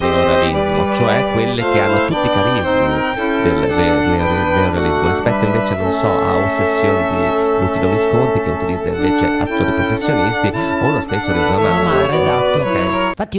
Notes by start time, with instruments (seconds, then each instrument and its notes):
0.00 bassoon C4, saxophone G4, violin C5 D#5
0.51 bassoon G3, violin B4 D5
1.57 bassoon A3, saxophone F4, violin C5 F5
1.84 saxophone E4
2.10 bassoon B3, saxophone D4, violin D5 G5
2.62 bassoon C4, saxophone D#4, violin C5
2.89 violin A#4
3.15 bassoon C#4, saxophone E4, violin A4
3.68 saxophone D4, bassoon D4, violin F#5
4.18 bassoon B3, violin B4 G5
4.75 bassoon A3, violin F#4 F#5
5.22 bassoon G3, violin B4 E5
5.77 bassoon A3, saxophone C#4, violin A4
8.92 saxophone D4, bassoon D4, violin F#5
9.45 bassoon C#4, saxophone E4, violin G5
9.99 saxophone D4, bassoon D4, violin F#5
10.50 bassoon C#4, saxophone E4, violin A5
11.05 saxophone D4, bassoon D4, violin F#5
11.30 saxophone A4, violin B4
11.55 bassoon A3, violin C#5 E5
11.87 saxophone G4
12.07 bassoon B3, saxophone F#4, violin D5
12.36 violin B4
12.63 bassoon F#3, saxophone E4, violin C#5
12.91 violin A#4